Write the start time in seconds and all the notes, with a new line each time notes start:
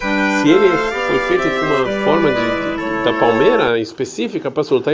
0.00 G3 D4 B4 G5
0.45 A3 A4 C5 F5
0.90 B3 G4 D5
1.36 C4 E5
1.61 C5
1.84 G3 B4 D5
2.32 G#3 E4
2.77 A3 A4 C#5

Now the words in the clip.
se ele foi feito com uma forma de, de da palmeira específica, o passul está